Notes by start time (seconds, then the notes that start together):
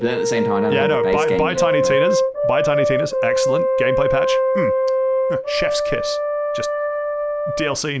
0.00 A#4
1.53 C5
2.34 D5
3.11 C5
5.44 D5